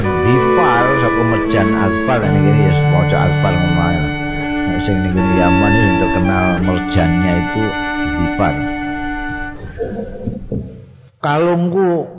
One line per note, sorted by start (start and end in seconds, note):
0.00 0.36 B3
0.00 0.73 F#4
0.00 1.48 B4
0.00 1.47 D5
0.36 0.72 A3
0.74 1.45 G#3
0.74 2.21 E4
1.45 2.18 A3
1.45 9.53 A4
1.45 2.20 C#5
2.22 4.41 D3
2.22 5.15 D4
2.22 5.15 F#5
4.41 5.11 D4
5.11 6.58 C#4
5.11 6.60 E4
5.11 6.23 A5
6.23 6.60 G5
6.60 9.53 D4
6.60 9.55 D4
6.60 9.54 F#5